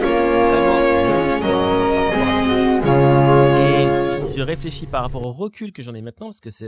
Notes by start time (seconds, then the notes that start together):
0.00 A#3 C#4 F4 C#5
1.08 G#3
1.41 F#3 A#4 D#5
2.10 G#3 C4 G#4
2.46 F#4
2.82 C#3 G#3 F4 C#5